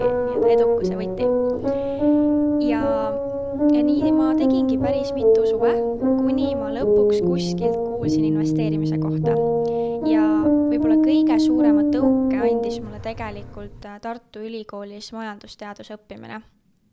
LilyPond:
\new Staff \with { instrumentName = "tuba" } { \time 4/4 \tempo 4 = 150 b4 ais4 fis4 b4 | cis'4 d'2 cis'4~ | cis'4 d'4 dis'4 c'4 | cis'4 a4 ais4 c'4 |
cis'4 gis4 f4 ais4 | dis2. ais4~ | ais4 dis'4 d'4 dis'4~ | dis'4 d'4 c'4 ais4 | }